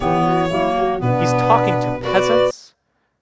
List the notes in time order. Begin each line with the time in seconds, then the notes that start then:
0.00 E3 B3 G4 C#5
0.25 F#4
0.50 F#3 A#3 E4
0.78 F#4
0.98 B2 B3 D4 B4
2.01 B3 F#4 B4 D5